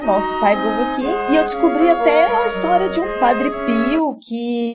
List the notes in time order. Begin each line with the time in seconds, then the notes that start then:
0.00 D#4 F#4 D#5 A#5
0.49 C4 D#4 G#5
1.00 G#3 G#4 C5 F#5
1.49 C#4 C#5 F5
1.78 C4
1.97 A#3 A#4
2.27 G#3
2.52 F#3 D#5
3.00 G#3 G#4 C5
3.51 C#4 C#5 E5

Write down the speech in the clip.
Nosso pai Google aqui, e eu descobri até a história de um padre Pio que